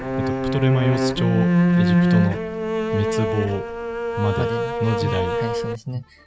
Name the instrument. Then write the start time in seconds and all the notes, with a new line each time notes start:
cello
0.00 C3
1.15 F3
2.33 A3
3.48 A#3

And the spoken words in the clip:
えっと、プトレマイオス朝エジプトの滅亡までの時代。はい、そうですね。